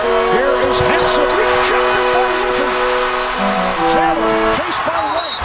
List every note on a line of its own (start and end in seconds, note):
0.00 0.40 A#3
0.00 3.33 F#4
0.00 0.44 C#5
0.00 0.22 E5
0.22 0.43 F#5
0.43 3.35 B3
0.43 4.16 B4
0.43 3.34 D#5
3.33 3.55 G3
3.33 3.73 B3
3.33 3.75 E5
3.55 3.75 F#3
3.75 4.15 E3
3.75 4.56 E4
3.75 4.16 G5
4.15 4.56 A3
4.15 4.56 C#5
4.15 4.56 E5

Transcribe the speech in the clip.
Here is Henson rejected by Withey. Taylor chased by White.